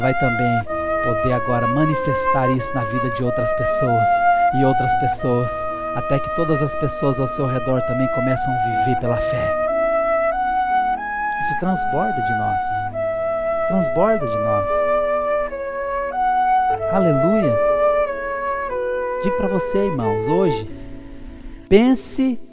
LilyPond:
\new Staff \with { instrumentName = "flute" } { \time 4/4 \tempo 4 = 93 f''4 dis''4 cis''4 c''4 | cis''4 dis''4 f''4 fis''4 | dis''1 | e''4 fis''4 dis''4 e''4 |
fis''4 gis''4 fis''2 | e''2 d''2 | cis''4 fis''4 e''4 d''4 | cis''4 b'2 a'4 | }